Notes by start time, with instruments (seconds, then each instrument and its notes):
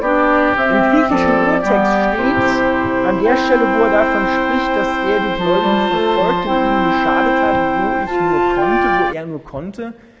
0.00 bassoon B3, clarinet D4, oboe G4, flute D5
0.56 bassoon C4, clarinet C4, flute E5
1.09 bassoon F3, oboe A4, flute D5
1.61 bassoon G3, clarinet B3, oboe G4
2.15 bassoon C3, clarinet E4, flute C5
3.23 bassoon C4, oboe C5, flute G5
5.37 bassoon F3, clarinet F4, flute A5
5.62 bassoon G3
5.92 bassoon A3
6.19 bassoon F3
6.45 bassoon C4, clarinet E4, flute G5
8.06 bassoon F4, clarinet F4, flute A5
8.56 oboe D5, flute G5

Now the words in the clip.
Im griechischen Urtext steht an der Stelle, wo er davon spricht, dass er die Gläubigen verfolgt und ihnen geschadet hat, wo ich nur konnte, wo er nur konnte,